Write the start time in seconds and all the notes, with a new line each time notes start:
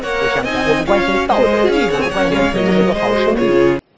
0.00 A#3 A#4 C#5 F#5
0.43 C4 D#4 D#5 G#5
0.86 C#4 F4 C#5 F5
1.08 F#4
1.28 G#3 G#4 C5 D#5
1.68 C#4 C#5 F5
1.90 C4 F#5
2.01 G#5
2.10 A#3 C#4 F#5
2.31 G#3 F5
2.53 F#3 A#4 D#5
2.93 G#3 G#4 C5
3.14 F#4
3.35 C#3 F4 G#4 C#5